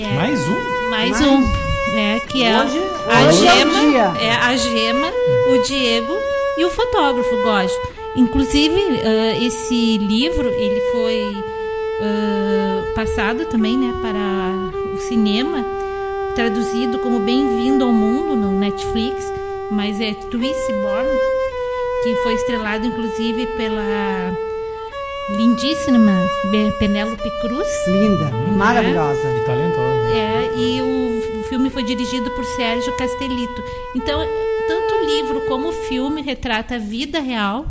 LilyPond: \new Staff \with { instrumentName = "violin" } { \time 4/4 \tempo 4 = 53 b'4 cis''4 d''2 | cis''8 b'8 cis''4 b'4 a'4~ | a'4 b'4 a'2 | fis'4 g'2.~ |
g'2 c''4 b'4 | a'2 cis''2 | d''4 a'2. | b'2 a'2 | }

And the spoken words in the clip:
é... Mais um? Mais, mais. um. É, que é hoje, a, hoje gema, é, é, a gema, é. o Diego e o fotógrafo, Gógio. Inclusive, uh, esse livro, ele foi uh, passado também né, para o cinema, traduzido como Bem-vindo ao Mundo no Netflix, mas é Born que foi estrelado inclusive pela lindíssima Penélope Cruz. Linda, uhum. maravilhosa. E talentosa. É, e o filme foi dirigido por Sérgio Castellito. Então, tanto o livro como o filme retrata a vida real,